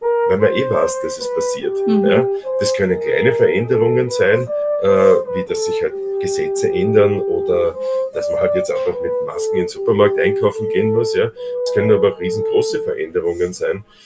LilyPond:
\new Staff \with { instrumentName = "horn" } { \time 4/4 \tempo 4 = 148 ais'4 c''2 b'4 | g'2 c''4 ais'4~ | ais'4 a'4 b'8 c''8 d''4 | c''4 b'8 a'4 g'4.~ |
g'2. c''4 | d''4. c''8 b'4 a'4 | g'2 a'2 | b'2 a'2 | }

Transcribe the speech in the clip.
weil man eh weiß, dass es passiert. Mhm. Ja? Das können kleine Veränderungen sein, äh, wie dass sich halt Gesetze ändern oder dass man halt jetzt einfach mit Masken in den Supermarkt einkaufen gehen muss. Ja. Es können aber auch riesengroße Veränderungen sein,